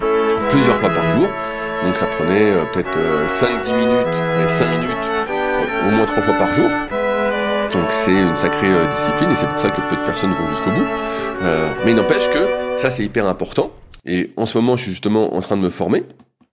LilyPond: <<
  \new Staff \with { instrumentName = "violin" } { \time 4/4 \tempo 4 = 148 a'4 e''2 cis''4~ | cis''2. e''4~ | e''4 dis''4 e''2~ | e''8 fis''8 g''2 fis''4~ |
fis''4 e''4 d''4 cis''4 | d''1~ | d''4 e''2. | fis''4 d''2. | }
  \new Staff \with { instrumentName = "trumpet" } { \time 4/4 e'4. fis'8 gis'4 a'4~ | a'2. fis'4~ | fis'2 gis'2 | a'4 g'4 a'2~ |
a'4 b'2 a'4~ | a'1~ | a'2.~ a'8 g'8 | fis'1 | }
  \new Staff \with { instrumentName = "trombone" } { \time 4/4 cis'4 b4 e'2~ | e'2. cis'4~ | cis'4 b2. | cis'4 d'4 a4 d'4~ |
d'4 b2 e'4 | fis'1~ | fis'4 cis'2.~ | cis'4 b2. | }
  \new Staff \with { instrumentName = "cello" } { \time 4/4 a4 gis4 e4 a4~ | a2. ais4~ | ais4 b4 e2 | a4 b4 cis'4 d'4~ |
d'4 gis2 a4 | d1 | d'4 a2. | ais4 b2. | }
>>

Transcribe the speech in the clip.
plusieurs fois par jour. Donc ça prenait euh, peut-être 5-10 minutes, allez 5 minutes, au moins trois fois par jour. Donc c'est une sacrée discipline et c'est pour ça que peu de personnes vont jusqu'au bout. mais il n'empêche que ça c'est hyper important. Et en ce moment, je suis justement en train de me former